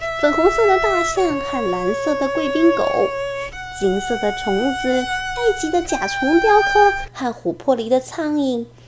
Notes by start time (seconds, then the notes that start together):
0.00 E5
1.16 C#5
3.52 F#5
5.88 G5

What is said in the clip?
粉红色的大象和蓝色的贵宾狗，金色的虫子、埃及的甲虫雕刻和琥珀里的苍蝇，